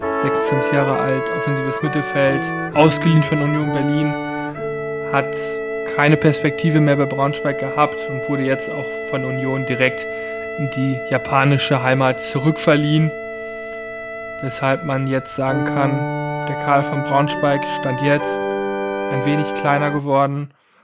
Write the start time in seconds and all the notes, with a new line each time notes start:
0.00 A3 C#4 E4 A4
0.44 D4 B4
0.91 E4 A4 C#5
1.80 F#3 F#4 D5
2.26 E3
2.73 D3 E4 E5
3.17 C#3
3.59 D3 D4 F#5
4.53 A3 C#4 E5
15.45 D3 D4 F#5
17.27 F#3 A5
18.16 G3 B4 G5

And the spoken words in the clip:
26 Jahre alt, offensives Mittelfeld, ausgeliehen von Union Berlin, hat keine Perspektive mehr bei Braunschweig gehabt und wurde jetzt auch von Union direkt in die japanische Heimat zurückverliehen, weshalb man jetzt sagen kann, der Kader von Braunschweig stand jetzt ein wenig kleiner geworden,